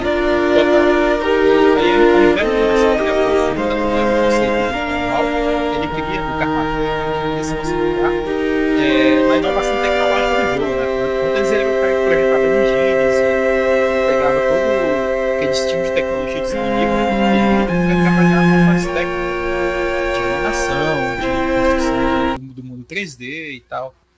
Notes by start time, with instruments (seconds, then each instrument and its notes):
0.00 cello D4, viola F4, violin A#4 D5
1.19 cello D#4, viola G4, violin A#4
1.79 cello D4, viola F4
2.35 viola D#4, violin A4 D#5
2.42 cello C4
2.98 cello A#3, violin G4
3.55 cello G#3, violin C5 F5
4.71 cello A#3, viola D4, violin A#4
5.89 cello D#3, viola D#4, violin G5
7.65 viola F4
8.25 cello D#4, viola G4
8.88 violin C5
9.41 cello B3, violin D5 F5
10.60 cello C4, violin C5 E5
16.48 cello G#3, viola C4, violin F5
17.08 cello G3
17.67 cello F3, viola F4, violin G#5
18.82 cello A#3, violin C#5 G5
21.19 cello C4, viola E4, violin C5
21.78 violin A#4